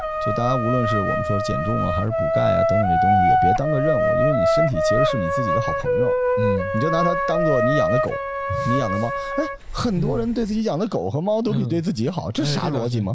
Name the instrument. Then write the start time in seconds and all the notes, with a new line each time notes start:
flute
0.00 D#5
2.09 E5
2.83 F#5
3.60 D#5
4.31 E5
4.73 D#5
5.08 C#5
5.84 B4
6.57 C#5
7.32 D#5
8.09 C#5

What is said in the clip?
就大家无论是我们说减重啊，还是补钙啊等等这东西，也别当个任务，因为你身体其实是你自己的好朋友，嗯，你就拿它当做你养的狗，你养的猫。哎，很多人对自己养的狗和猫都比对自己好，这啥逻辑吗？